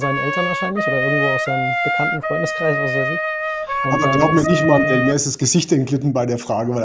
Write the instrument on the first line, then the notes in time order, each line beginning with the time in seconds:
trumpet
0.00 C#5
0.75 D#5
1.45 F5
2.22 D#5
3.67 C#5
4.43 D#5